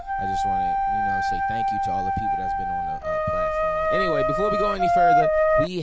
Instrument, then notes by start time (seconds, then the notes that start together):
flute
0.00 G5
3.02 D#5
4.78 F5
5.21 D#5